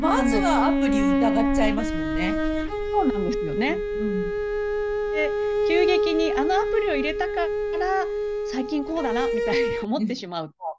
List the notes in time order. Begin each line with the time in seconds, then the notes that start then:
0.00 C#4
1.77 D#4
2.68 G#4
8.96 A#4